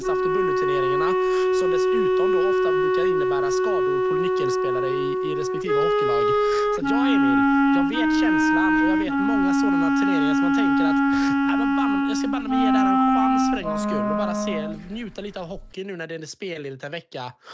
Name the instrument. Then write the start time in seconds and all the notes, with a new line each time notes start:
clarinet
0.00 F#4
5.65 G#4
6.81 C#4
7.91 D#4
9.06 C#4
12.45 C4
13.60 G#3